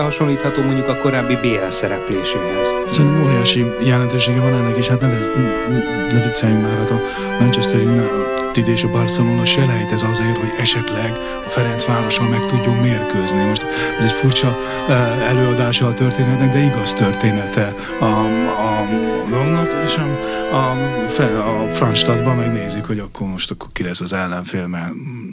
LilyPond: <<
  \new Staff \with { instrumentName = "violin" } { \time 4/4 \tempo 4 = 84 e''2. d''4 | cis''4 d''2 e''4 | fis''4 g''2 e''4 | a''1 |
ais''2 a''4 g''4 | a''2 g''2~ | g''4 fis''2 e''4 | fis''2 e''2 | }
  \new Staff \with { instrumentName = "violin" } { \time 4/4 b'4 cis''2 b'4 | ais'4 b'2 a'4~ | a'4 g'4 b'4 c''4~ | c''2. d''4~ |
d''2~ d''8 c''8 ais'4 | dis''4 d''4 b'2~ | b'4 c''4 b'8 a'8 g'4 | c''4 b'8 a'8 gis'2 | }
  \new Staff \with { instrumentName = "viola" } { \time 4/4 gis'2 fis'2~ | fis'2 g'4 e'4 | d'2 g'2 | f'1 |
g'2 fis'4 g'4~ | g'4 fis'4 d'2~ | d'4 e'4 dis'4 e'4~ | e'4 dis'4 b2 | }
  \new Staff \with { instrumentName = "cello" } { \time 4/4 e'8 dis'8 cis'4 ais4 b4 | fis4 b2 cis'4 | d'4 b4 g4 c'4 | f2 f'8 e'8 d'8 c'8 |
ais8 a8 g4 d'4 dis'8 d'8 | c'4 d'4 g2~ | g4 b8 a8 b4 c'8 b8 | a4 b4 e2 | }
>>